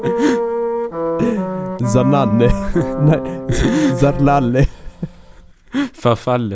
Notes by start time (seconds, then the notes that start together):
0.00 A#3
0.90 E3
1.35 F#3
1.81 G3
2.72 C3
3.62 F3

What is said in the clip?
Sananne. Nein. Sarlalle. Verfalle.